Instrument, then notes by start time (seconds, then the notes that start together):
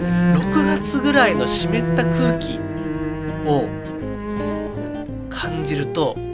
cello
0.00 F3
0.43 G3
0.79 G#3
1.59 E3
2.39 D#3
4.00 G#3